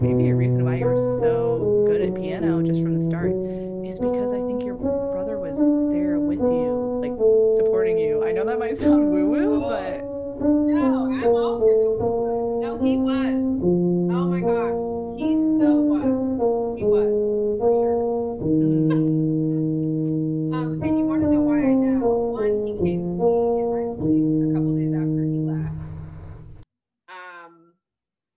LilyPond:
\new Staff \with { instrumentName = "tuba" } { \time 4/4 \tempo 4 = 75 b,4 b8 ais8 gis8 fis8 e4 | fis4 b4 cis'4 d'4 | b4 a2 d'4 | cis'4 d'8 c'8 ais8 a8 ais4 |
c'4 f4 ais4 dis'8 d'8 | c'8 ais8 gis4 ais4 dis4~ | dis2 dis'8 d'8 c'8 ais8 | gis8 f8 ais4 dis2 | }